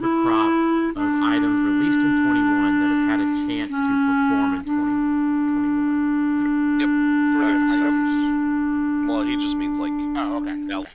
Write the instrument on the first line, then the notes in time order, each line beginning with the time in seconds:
clarinet
0.00 E4
0.95 D4
3.69 C#4
4.64 D4